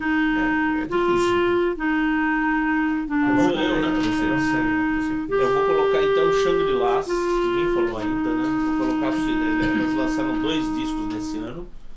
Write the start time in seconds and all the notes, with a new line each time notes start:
0.00 D#4
0.89 F4
1.76 D#4
3.07 D4
3.53 D#4
5.28 G4
7.05 F4
7.97 D#4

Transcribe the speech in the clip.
É, é difícil. Eu Sou vou- eu, né? Você. Agora sério, né? Você. Eu vou colocar então Shangri-Las, ninguém falou ainda, né? Vou colocar. Elas lançaram dois discos nesse ano: